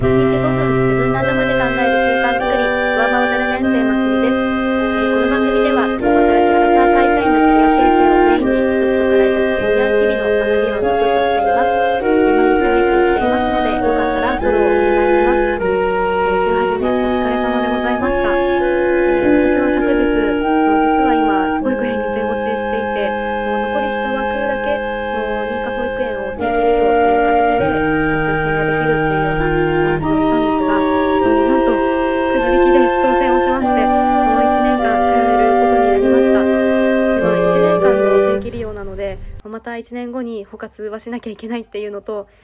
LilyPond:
<<
  \new Staff \with { instrumentName = "flute" } { \time 4/4 \tempo 4 = 50 e''4. f''8 g''4 dis''4~ | dis''4 f''4 g''4 dis''4~ | dis''4 f''4 fis''2 | gis''4 ais''4 gis''2~ |
gis''4 g''4 gis''2~ | gis''2 f''4 g''4~ | g''4 ais''2 a''4 | g''4 f''4 dis''4 d''4 | }
  \new Staff \with { instrumentName = "clarinet" } { \time 4/4 g'4 c''4 d''4 c''4~ | c''4 ais'2 c''4~ | c''4 cis''8 c''8 ais'4 dis''8 cis''8 | b'4 ais'4 dis''4 cis''8 b'8~ |
b'8 ais'4. c''2~ | c''2 ais'2~ | ais'4 dis''8 cis''8 c''2 | d''2 c''4. b'8 | }
  \new Staff \with { instrumentName = "viola" } { \time 4/4 c'4 g'2. | gis'4 f'4 dis'8 f'8 g'4 | gis'2 fis'8 f'8 dis'4 | f'4 fis'2 f'4~ |
f'4 dis'2.~ | dis'2 d'4 dis'4~ | dis'8 f'8 g'2 f'4 | d'4 g'2 gis'8 g'8 | }
  \new Staff \with { instrumentName = "tuba" } { \time 4/4 c4 c'4 b4 c'4~ | c'4 d'4 dis'4 c'4 | gis4 cis'4 dis'8 cis'8 b8 ais8 | gis4 fis4 b4 cis'4 |
d'4 dis'4 gis2~ | gis2 ais4 dis4~ | dis4 dis'4 e'4 f'4 | b2 c'4 f8 g8 | }
>>